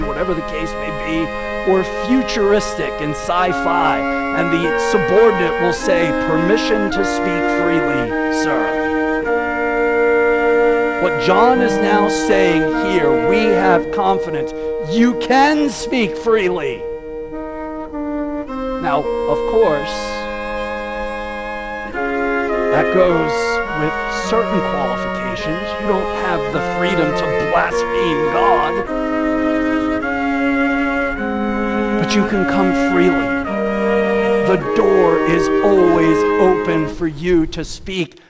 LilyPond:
<<
  \new Staff \with { instrumentName = "trumpet" } { \time 4/4 \tempo 4 = 52 dis''2. f''4 | g''4 gis''4 f''4 g''4 | f''2 g''4 f''4 | g''1~ |
g''4 gis''2 f''8 dis''8 | f''8 fis''8 dis''2 f''8 dis''8 | cis''4 dis''4 f''4 fis''4 | f''4 dis''4 cis''4 c''4 | }
  \new Staff \with { instrumentName = "viola" } { \time 4/4 c''2. cis''4~ | cis''4 c''4 ais'2~ | ais'1~ | ais'1 |
c''2. gis'4 | cis''2 c''2 | ais'4 gis'2.~ | gis'4 ais'4 gis'8 g'8 gis'4 | }
  \new Staff \with { instrumentName = "cello" } { \time 4/4 gis'1 | ais'4 dis'4 f'4 dis'4 | d'2 dis'4. d'8 | dis'1~ |
dis'2. f'4 | ais'2 gis'4 a'4 | f'4 dis'4 cis'4 gis4 | cis'4 ais4 dis'2 | }
  \new Staff \with { instrumentName = "bassoon" } { \time 4/4 gis2. cis'4 | ais4 c'4 d'4 dis'4 | ais2 g8 dis8 ais4 | dis2. dis'8 d'8 |
c'8 ais8 gis2 cis'8 c'8 | ais8 gis8 fis4 gis4 f4 | ais4 c'4 cis'4 c'4 | cis'4 g4 dis4 gis4 | }
>>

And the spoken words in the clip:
whatever the case may be, or futuristic and sci fi. And the subordinate will say, Permission to speak freely, sir. What John is now saying here, we have confidence. You can speak freely. Now, of course, that goes with certain qualifications. You don't have the freedom to blaspheme God, but you can come freely. The door is always open for you to speak